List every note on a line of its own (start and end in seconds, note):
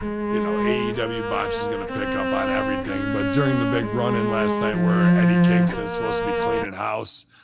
0.01 0.94 G#3
0.94 1.88 A#3
1.88 2.84 C4
2.87 3.82 C#4
3.82 4.73 G#3
4.73 5.68 F3
5.72 6.65 A#3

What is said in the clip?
you know AEW botch is going to pick up on everything. But during the big run in last night, where Eddie Kingston is supposed to be cleaning house,